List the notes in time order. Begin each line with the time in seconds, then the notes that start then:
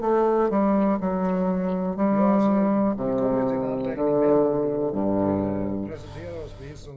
0.00 A3
0.49 G3
1.00 F#3
1.96 G3
2.96 C3
3.95 D3
4.92 G2